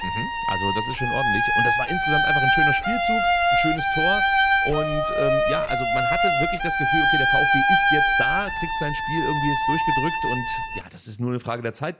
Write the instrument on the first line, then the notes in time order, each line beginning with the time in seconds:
violin
0.00 A#5
0.97 G#5
1.87 G5
2.83 F5
3.77 G5
4.73 D#5
5.68 F5
6.59 G5
8.46 A5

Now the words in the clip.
Mhm. Also das ist schon ordentlich. Und das war insgesamt einfach ein schöner Spielzug, ein schönes Tor. Und ähm, ja, also man hatte wirklich das Gefühl, okay, der VfB ist jetzt da, kriegt sein Spiel irgendwie jetzt durchgedrückt und ja, das ist nur eine Frage der Zeit,